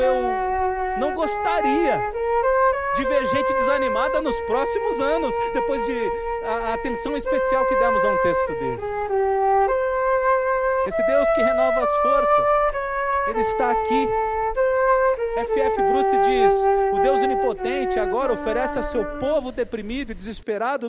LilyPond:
\new Staff \with { instrumentName = "flute" } { \time 4/4 \tempo 4 = 99 fis'2 gis'4. ais'8 | c''8 cis''8 c''2 ais'4~ | ais'1 | c''2 ais'8 gis'8 g'4 |
c''2 e''4. d''8~ | d''4 cis''4 a'2 | c''4 ais'8 a'8 g'2~ | g'4 fis'4 d'2 | }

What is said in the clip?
eu não gostaria de ver gente desanimada nos próximos anos, depois de a, a atenção especial que demos a um texto desse. Esse Deus que renova as forças, Ele está aqui. F.F. Bruce diz: o Deus onipotente agora oferece ao seu povo deprimido e desesperado